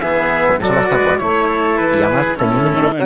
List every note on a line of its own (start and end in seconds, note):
0.00 0.59 E3
0.00 0.60 B3
0.00 0.59 G#4
0.00 0.59 E5
0.60 0.90 F#3
0.60 1.18 F#4
0.60 0.88 A4
0.60 1.18 D5
0.88 1.21 G#3
0.88 1.18 B4
1.18 1.79 A3
1.18 2.35 E4
1.18 1.77 C#5
1.18 1.48 C#5
1.48 2.06 A4
1.77 2.36 E3
1.77 2.36 B4
2.09 2.37 G#4
2.35 2.92 A2
2.35 2.92 C#4
2.35 2.92 E4
2.35 2.92 A4